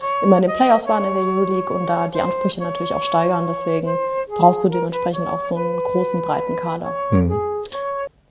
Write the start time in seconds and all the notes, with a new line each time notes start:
0.00 C#5
0.46 D#5
0.83 C#5
2.11 C5
2.58 C#5
3.83 C5
4.26 G#4
4.68 A#4
4.90 B4
5.11 C#5
5.53 B4
6.81 C#5
7.25 G#4
7.70 C#5